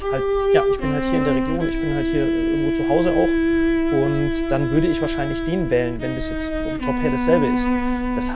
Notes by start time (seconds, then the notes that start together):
0.00 G4
0.79 C4
1.60 E4
5.99 D#4
6.79 B3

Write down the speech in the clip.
halt, ja, ich bin halt hier in der Region, ich bin halt hier äh, irgendwo zu Hause auch und dann würde ich wahrscheinlich den wählen, wenn das jetzt vom Job her dasselbe ist. Das